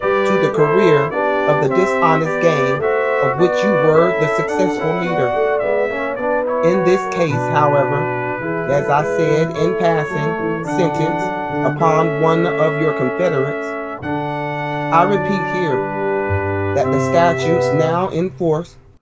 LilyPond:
<<
  \new Staff \with { instrumentName = "trumpet" } { \time 4/4 \tempo 4 = 107 d''4 c''4 d''4 e''4 | d''4 e''4 d''4 e''4 | fis''2 e''4 d''8 cis''8~ | cis''4 b'2.~ |
b'4 cis''2 fis''4~ | fis''4 e''2.~ | e''4 fis''2 d''4 | b'2 e''2 | }
  \new Staff \with { instrumentName = "horn" } { \time 4/4 b'4 a'4 g'2 | b'4 c''4 b'4 a'4~ | a'4 d''4. cis''8 b'4~ | b'8 ais'8 fis'2 gis'8 a'8 |
b'4 a'2.~ | a'1~ | a'1 | g'1 | }
  \new Staff \with { instrumentName = "trombone" } { \time 4/4 g'4 e'4 d'4 c'4 | g'4 fis'2 e'4 | d'8 e'8 fis'4 b8 cis'8 d'8 e'8 | fis'4 d'2 e'4~ |
e'2 a4 d'4~ | d'4 cis'2.~ | cis'4 d'2.~ | d'2 c'4 b4 | }
  \new Staff \with { instrumentName = "tuba" } { \time 4/4 g4 a4 b4 c'4 | b4 a4 b4 cis'4 | d'8 cis'8 b8 a8 gis8 ais8 b4 | fis4 b,2 e8 fis8 |
gis8 e8 a4 fis8 e8 d8 e8 | fis8 d8 a2.~ | a4 d2 fis4 | g4 g,4 c2 | }
>>